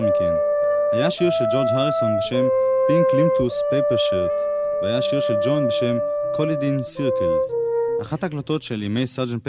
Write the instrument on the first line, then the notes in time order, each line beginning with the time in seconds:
horn
0.00 D5
1.17 E5
2.32 C5
3.48 D5
6.95 C5
7.48 A#4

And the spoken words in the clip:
מכן. היה שיר של ג'ורג' הריסון בשם Pink Litmus Paper Shirt והיה שיר של ג'ון בשם Colliding Circles. אחת ההקלטות של ימי סארג'נט